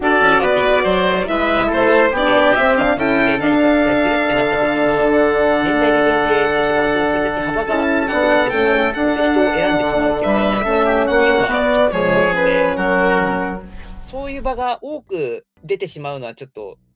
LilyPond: <<
  \new Staff \with { instrumentName = "violin" } { \time 4/4 \tempo 4 = 141 d''2. e''4 | c''4 d''4 e''8 f''8 g''4 | f''1 | fis''1~ |
fis''2 a''4 fis''4 | g''4 fis''2. | e''2 fis''4 d''4 | cis''4 b'4 ais'2 | }
  \new Staff \with { instrumentName = "oboe" } { \time 4/4 a'4 b'4 c''4 b'4 | a'4 g'2 a'4~ | a'1~ | a'1~ |
a'1~ | a'1 | b'4 a'8 g'8 fis'2 | gis'2 fis'2 | }
  \new Staff \with { instrumentName = "horn" } { \time 4/4 fis'2. e'4~ | e'4 d'4 c'8 d'8 e'4 | d'1~ | d'1~ |
d'2 e'4 d'4 | cis'4 d'2.~ | d'4 cis'2 b4 | gis4 cis'2. | }
  \new Staff \with { instrumentName = "bassoon" } { \time 4/4 d'8 cis'8 b4 fis4 gis4 | a4 b4 c'4 cis'4 | d'2 d2~ | d1~ |
d2 cis'4 b4 | a4 d'2 d4 | g4 a4 ais4 b4 | f2 fis2 | }
>>